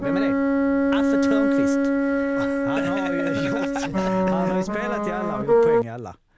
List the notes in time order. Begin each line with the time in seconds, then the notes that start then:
0.00 C#4
3.92 F#3
4.66 G#3
5.46 A#3